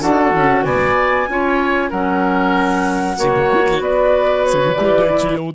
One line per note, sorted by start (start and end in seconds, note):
0.00 0.34 D4
0.00 1.26 F#4
0.00 0.64 A4
0.00 0.63 F#5
0.34 0.64 C#4
0.63 1.27 B3
0.63 1.27 D5
0.63 1.90 G#5
1.28 1.91 C#4
1.28 1.91 F4
1.28 1.89 C#5
1.89 3.17 F#3
1.89 3.16 C#4
1.89 3.16 A#4
1.89 3.79 F#5
3.16 3.79 A#3
3.16 4.74 F#4
3.16 3.82 C#5
3.79 4.74 B3
3.79 5.37 B4
3.79 4.44 D5
4.44 4.74 C#5
4.74 5.37 E3
4.74 5.07 G4
4.74 5.37 D5
5.07 5.37 E4